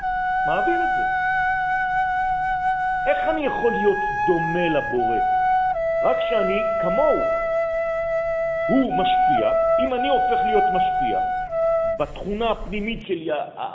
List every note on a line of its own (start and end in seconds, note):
0.00 3.39 F#5
3.39 4.96 G#5
4.96 5.72 F#5
5.72 8.86 E5
8.87 9.36 F#5
9.36 9.88 E5
9.92 11.47 F#5
11.47 11.99 E5